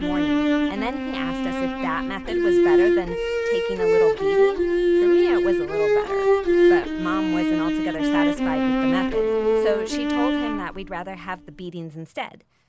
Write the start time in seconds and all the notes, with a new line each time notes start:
0.00 D4
0.74 C4
2.28 F4
3.07 A#4
3.76 A4
4.18 G4
4.55 F4
5.68 G#4
6.07 G4
6.45 F4
6.84 D#4
7.98 D4
8.37 C4
9.12 A3
9.89 D4